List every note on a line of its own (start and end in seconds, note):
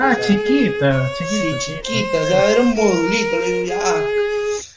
0.01 0.90 G#4
0.90 1.82 C#5
1.83 2.74 C5
2.75 3.66 A#4
3.68 4.60 G#4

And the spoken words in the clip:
Ah, chiquita, chiquita. Sí, chiquita, o sea, era un modulito, le digo, ya.